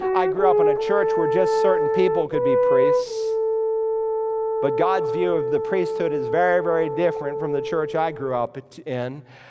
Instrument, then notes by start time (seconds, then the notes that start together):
horn
0.00 F#4
0.38 G#4
0.76 A4
2.31 B4
3.07 A4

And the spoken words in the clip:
I grew up in a church where just certain people could be priests. But God's view of the priesthood is very, very different from the church I grew up in.